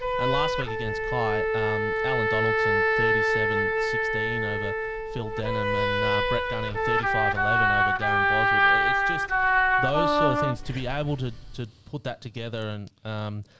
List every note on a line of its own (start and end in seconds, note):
0.00 0.64 B4
0.66 5.43 A4
5.43 6.71 B4
6.74 7.02 A4
7.02 7.34 G4
7.35 7.99 F#4
8.00 9.28 G4
9.28 9.92 F#4
9.92 10.56 D4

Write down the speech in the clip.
And last week against Kai, um, Alan Donaldson 37-16 over Phil Denham and uh, Brett Gunning 35-11 over Darren Boswood. It's just those sort of things to be able to, to put that together and um,